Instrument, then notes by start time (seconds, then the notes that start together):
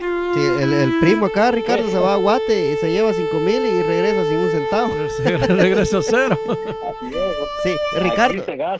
violin
0.00 F4
0.61 E4
1.24 A4
7.12 D5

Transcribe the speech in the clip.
Sí, el, primo acá, Ricardo, se va a Guate y se lleva cinco mil y regresa sin un centavo. regresa cero. sí, Ricardo.